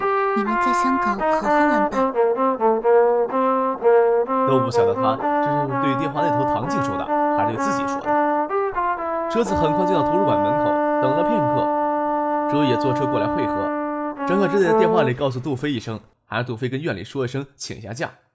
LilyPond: \new Staff \with { instrumentName = "trombone" } { \time 4/4 \tempo 4 = 127 g'4 f'4. dis'8 d'4 | c'8 ais8 c'8 a8 ais4 c'4 | ais4 c'4 ais8 c'8 d'4 | cis'4 d'4 cis'4 d'4 |
cis'4 d'4 g'8 f'8 e'4 | d'1~ | d'1~ | d'2 cis'4 a4 | }